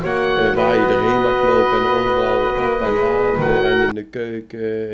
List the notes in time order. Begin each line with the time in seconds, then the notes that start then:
0.00 A#3 F#4 C#5 F#5
0.55 B3 B4 D#5
2.57 A#3
2.82 G#3 G#4
3.37 D#3 F#4 F#5
3.63 A#4